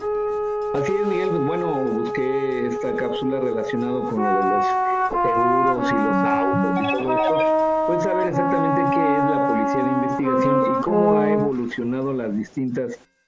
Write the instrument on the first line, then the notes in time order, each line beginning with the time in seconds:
trombone
0.00 G#4
4.15 F#4
5.13 F4
5.76 C#4
7.06 D#4
8.31 C#4
10.22 C4
10.88 G#3